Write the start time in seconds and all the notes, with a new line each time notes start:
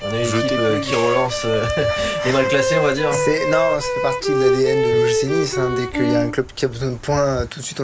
0.00 D5
0.86 C#5
1.28 D5
2.32 C5
2.96 B4
3.36 C5
3.79 B4
4.23 G4
4.63 A4
5.27 G4
5.51 F#4
5.92 D4